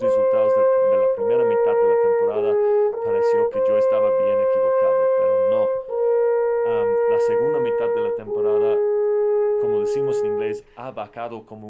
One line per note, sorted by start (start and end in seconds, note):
0.00 1.17 C5
1.17 2.33 A#4
2.33 2.91 G#4
2.93 3.52 A#4
3.52 5.88 C5
5.88 8.24 A#4
8.26 10.61 G#4